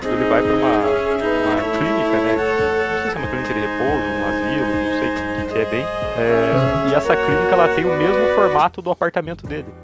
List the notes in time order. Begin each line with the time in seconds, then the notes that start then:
0.00 C4 D#4 G#4 D#5
0.81 C#4 E5
1.20 B3 D#4
1.57 A3 E4 C#5
2.36 A4 F#5
3.13 G#3 D#4 C5 G#5
5.48 G#4 D#5
6.26 C#4 C#5 E5
7.02 A#3 F#4 F#5
7.81 B3 B4 D5